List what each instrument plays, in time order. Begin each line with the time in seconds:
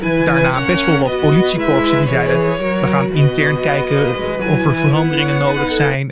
0.00 cello E3, viola E4, violin B4 G#5
0.52 cello A#3, viola C#4, violin C#5 F#5
1.03 cello B3, viola F#4, violin B4 D#5
1.55 cello G#3, viola E4, violin E5
2.05 cello E3, viola G#4, violin C#5
2.58 cello F#3, viola F#4, violin A#4
3.12 cello B2, violin B4 D#5
3.62 cello B3
3.87 cello A#3
4.16 cello G#3
4.38 cello F#3, viola E4, violin G#5
4.66 cello E3
4.93 cello B3, violin F#5
5.17 violin C#5
5.41 viola D#4, violin B4
5.69 violin A4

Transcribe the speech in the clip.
daarna best wel wat politiekorpsen die zeiden: we gaan intern kijken eh, of er veranderingen nodig zijn